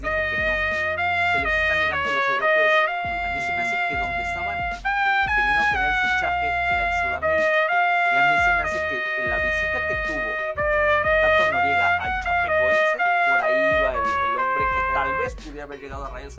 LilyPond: \new Staff \with { instrumentName = "trumpet" } { \time 4/4 \tempo 4 = 125 dis''2 f''4 dis''4 | cis''4 dis''4 f''2~ | f''2 g''4 gis''4 | fis''4 f''2 dis''4 |
f''2 dis''2~ | dis''2 d''4 dis''4 | f''4 fis''8 f''8 dis''4 f''4 | dis''4 cis''4 c''2 | }